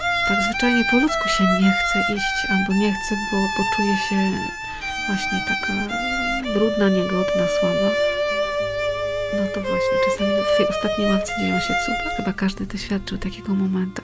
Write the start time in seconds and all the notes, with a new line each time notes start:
0.00 F5
0.53 G5
1.07 E5
1.61 F5
2.16 G5
2.69 A5
4.80 G5
5.88 F5
6.43 D5
9.63 C5
10.18 D5
10.70 D#5
11.27 F5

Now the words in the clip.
tak zwyczajnie po ludzku się nie chce iść, albo nie chce, bo poczuje się właśnie taka brudna, niegodna, słaba. No to właśnie, czasami w tej ostatniej ławce dzieją się cuda. Chyba każdy doświadczył takiego momentu.